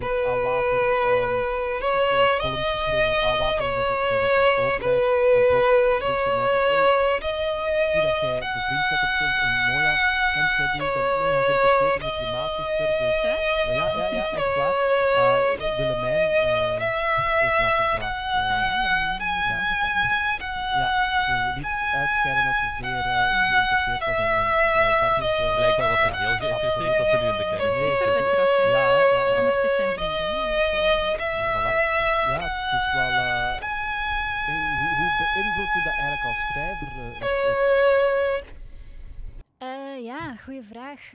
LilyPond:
\new Staff \with { instrumentName = "violin" } { \time 4/4 \tempo 4 = 50 b'4. cis''8 dis''4 cis''4 | b'4 cis''4 dis''4 fis''4~ | fis''4 cis''4 dis''2 | cis''4 dis''4 e''4 fis''4 |
gis''4 fis''4 gis''4 fis''4 | e''4 dis''8 e''16 fis''16 dis''4 cis''4~ | cis''4 dis''4 e''4 fis''4 | gis''2. cis''4 | }